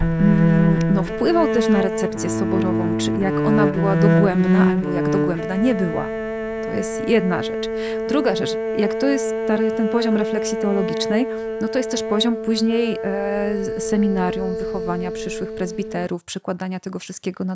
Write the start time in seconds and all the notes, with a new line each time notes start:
0.00 E3
1.07 A3
2.14 A2
3.20 D3
3.75 E3
4.29 F#3
4.81 D3
5.37 A3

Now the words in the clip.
mm, no, wpływał też na recepcję soborową, czy jak ona była dogłębna, albo jak dogłębna nie była. To jest jedna rzecz. Druga rzecz, jak to jest ten poziom refleksji teologicznej, no to jest też poziom później e, seminarium, wychowania przyszłych prezbiterów, przekładania tego wszystkiego na